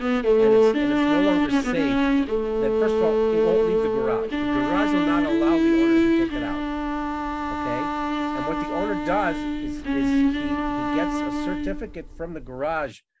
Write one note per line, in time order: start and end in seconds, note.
0.00 0.24 B3
0.24 0.74 A3
0.74 1.49 D4
1.49 1.62 C#4
1.64 1.74 B3
1.74 2.25 C#4
2.27 4.29 A3
4.31 5.28 D4
5.28 6.29 E4
6.30 9.83 D4
9.85 10.32 C#4
10.32 11.83 D4